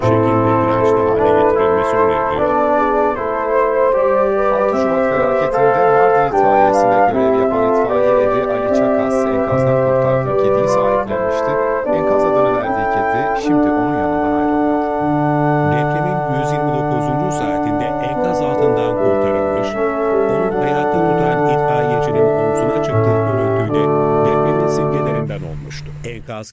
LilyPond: <<
  \new Staff \with { instrumentName = "flute" } { \time 4/4 \tempo 4 = 76 a'4. b'8 c''4 d''4 | c''4 d''4 e''4 f''4 | g''8 f''8 e''4 d''4 e''4~ | e''4 d''4 c''4 d''4 |
g''4 fis''2.~ | fis''1 | e''2 fis''2 | e''2 d''2 | }
  \new Staff \with { instrumentName = "horn" } { \time 4/4 e'2 a'4. gis'8 | a'8 c''4 b'8 c''2 | b'4 g'8 a'8 b'8 d''4 c''16 b'16 | c''4 b'4 a'4 g'4 |
a'1~ | a'2. b'4~ | b'4 a'2.~ | a'8 e'8 a'8 g'8 fis'2 | }
  \new Staff \with { instrumentName = "trombone" } { \time 4/4 c'4. d'8 e'4 d'4 | e'4 g'2 a'4 | d'4 e'8 f'8 g'2~ | g'4. f'8 e'4 d'4 |
e'4 d'2.~ | d'1~ | d'4 cis'4 d'2~ | d'4 cis'4 a2 | }
  \new Staff \with { instrumentName = "tuba" } { \time 4/4 a,4 a2 b4 | a4 g4 c'8 b8 a4 | g4 c'4 b4 c'4 | c4 g4 a4 b4 |
cis'4 d'2 d4~ | d2 d'8 cis'8 b8 a8 | g4 a8 g8 fis8 e8 d4 | a4 a,4 d2 | }
>>